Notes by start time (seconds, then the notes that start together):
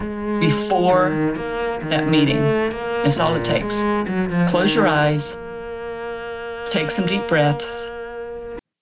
0.00 G#3
0.91 D#3
1.36 A#3
1.82 D#3
2.27 A3
2.71 A#3
3.16 A#2
3.60 G#3
4.07 F#3
4.29 F3
4.51 D#3
4.97 A#3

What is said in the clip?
before that meeting. That's all it takes. Close your eyes, take some deep breaths,